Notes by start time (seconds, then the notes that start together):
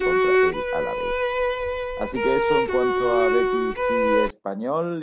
0.00 F#4
0.52 B4
2.15 A#4
2.68 F#4
3.75 B4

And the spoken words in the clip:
contra el Alavés. Así que eso en cuanto a Betis y Español.